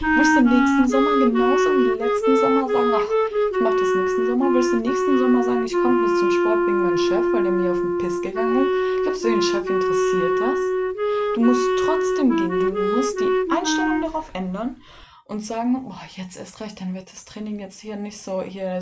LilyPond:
\new Staff \with { instrumentName = "clarinet" } { \time 4/4 \tempo 4 = 137 dis'4 cis'4 gis'4 fis'4~ | fis'8 gis'8 a'4 gis'4 a'8 gis'8 | fis'2 f'4 fis'4~ | fis'4 f'2.~ |
f'2. fis'4~ | fis'4 f'4 fis'2~ | fis'4 gis'4 fis'2 | e'8 fis'8 gis'4 fis'8. e'16 dis'4 | }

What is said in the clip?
Willst du nächsten Sommer genauso wie letzten Sommer sagen, ach, ich mach das nächsten Sommer? Willst du nächsten Sommer sagen, ich konnte nicht zum Sport wegen meinem Chef, weil der mir auf den Piss gegangen ist? Glaubst du, den Chef interessiert das? Du musst trotzdem gehen. Du musst die Einstellung darauf ändern und sagen, boah, jetzt erst recht, dann wird das Training jetzt hier nicht so, hier